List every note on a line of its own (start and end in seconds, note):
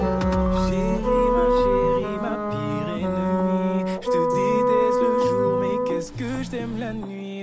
0.00 1.00 F#3
1.02 2.00 B3
2.00 3.00 G#3
3.00 4.00 F#3
4.03 6.03 B3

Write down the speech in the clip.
Chérie, ma chérie, ma pire ennemie. Je te déteste le jour, mais qu'est-ce que je t'aime la nuit?